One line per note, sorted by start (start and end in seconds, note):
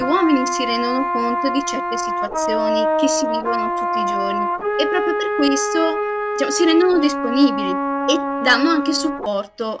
0.00 2.30 F4
2.32 3.44 D#4
3.44 4.59 F4
4.61 6.92 G#4
6.92 9.23 C#4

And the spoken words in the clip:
uomini si rendono conto di certe situazioni che si vivono tutti i giorni e proprio per questo diciamo, si rendono disponibili e danno anche supporto